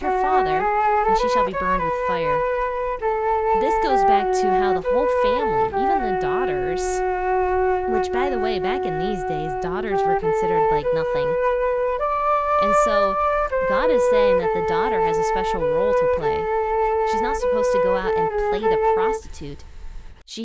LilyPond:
\new Staff \with { instrumentName = "flute" } { \time 4/4 \tempo 4 = 100 fis'4 gis'8. a'16 b'8 cis''8 b'4~ | b'4 a'4. g'8 fis'4 | b'4 a'8 g'8 fis'2~ | fis'1~ |
fis'8 g'8 a'4 b'2 | d''2~ d''8 c''8 b'4 | a'2 b'4 a'4~ | a'4 b'4 a'8 gis'8 a'4 | }